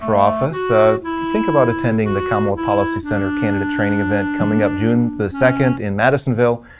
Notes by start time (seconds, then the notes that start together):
0.00 A3
0.50 F#4
1.01 E4
2.02 F#4
2.53 E4
3.01 D4
5.29 C#4